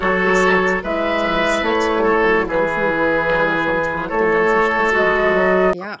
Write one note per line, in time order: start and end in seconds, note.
0.00 0.83 F#3
0.00 0.80 F#4
0.00 0.83 A4
0.00 0.82 C#5
0.80 1.61 G#3
0.80 4.91 E4
0.80 2.03 B4
0.80 1.64 E5
1.61 2.44 A3
1.61 2.46 C#5
2.03 2.44 A4
2.47 4.11 E3
2.47 4.08 G#4
2.47 4.09 B4
4.08 4.93 A3
4.08 5.73 A4
4.08 4.91 C#5
4.91 5.34 G#3
4.91 5.73 F#4
4.91 5.73 D#5
5.34 5.73 F#3